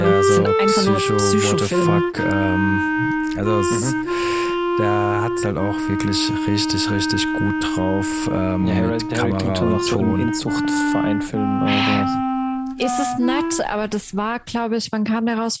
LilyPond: \new Staff \with { instrumentName = "clarinet" } { \time 4/4 \tempo 4 = 141 g'4 a'4 g'2 | f'4 dis'2. | f'4 dis'8 f'2~ f'8~ | f'4 dis'2.~ |
dis'1~ | dis'2~ dis'8 f'4 dis'8~ | dis'8 d'2 c'4.~ | c'2 b4 e'4 | }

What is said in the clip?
Ja, das so sind einfach Psycho, nur what the Psychofilme. fuck. Ähm, also es, der hat's halt auch wirklich richtig, richtig gut drauf ähm, Ja, mit Hereditary klingt Kamera und so einem Ton. Inzuchtverein-Film oder sowas. Ist es nett, aber das war, glaube ich, wann kam der raus?